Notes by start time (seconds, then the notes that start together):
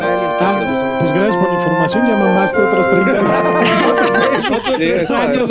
0.00 A#3 F4 D5 G5
0.63 C4 E4 C5
1.27 F3 F4 A5
1.91 C4 D#4 G5
2.19 A#3 D4
2.53 A3 C4 F5
2.85 G3
3.17 F3 F4 A4 D#5
3.80 A#3 A#4 D5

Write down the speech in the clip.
a él y el que, Ah, que lo pues gracias por la información. Ya mamaste otros 30 Otros Sí, tres es para- años, tres